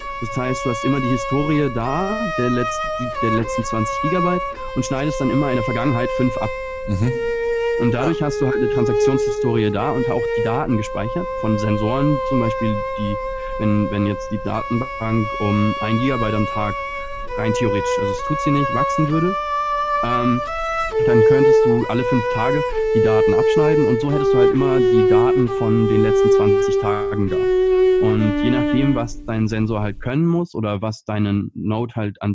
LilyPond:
\new Staff \with { instrumentName = "viola" } { \time 4/4 \tempo 4 = 66 cis''2 dis''4. cis''16 c''16 | cis''4 c''2~ c''8. ais'16~ | ais'8. gis'2 ais'4 c''16~ | c''1 |
cis''2. b'4 | cis''4 d''4. e''8 a'4 | b'4 a'4. g'8 fis'4 | g'2 fis'4 d'4 | }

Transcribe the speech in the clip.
Das heißt, du hast immer die Historie da, der letzten, der letzten 20 Gigabyte und schneidest dann immer in der Vergangenheit fünf ab. Mhm. Und dadurch ja. hast du halt eine Transaktionshistorie da und auch die Daten gespeichert von Sensoren, zum Beispiel die, wenn, wenn jetzt die Datenbank um ein Gigabyte am Tag rein theoretisch, also es tut sie nicht, wachsen würde, ähm, dann könntest du alle fünf Tage die Daten abschneiden und so hättest du halt immer die Daten von den letzten 20 Tagen da. Und je nachdem, was dein Sensor halt können muss oder was deinen Node halt an